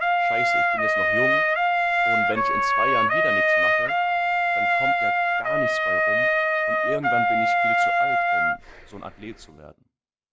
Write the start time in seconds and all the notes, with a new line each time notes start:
0.00 F5
0.78 D#5
1.55 F5
2.35 C#5
3.09 D#5
3.88 F5
5.44 D#5
7.03 F5